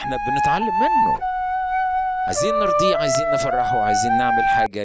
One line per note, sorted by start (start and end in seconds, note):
0.00 0.58 G#5
0.59 1.17 A5
1.19 2.35 F#5
2.35 2.93 D5
2.93 3.50 E5
3.50 4.08 F#5
4.08 4.66 G5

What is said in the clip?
إحنا بنتعلم منه. عايزين نرضيه عايزين نفرحه عايزين نعمل حاجة